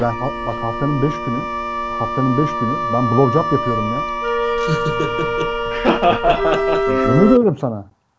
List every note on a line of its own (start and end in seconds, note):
0.00 6.84 A#3
0.00 4.21 F4
0.00 6.34 D5
0.00 7.37 A#5
4.21 6.31 A#4
6.35 7.37 G4
6.35 7.37 E5
6.85 7.37 C4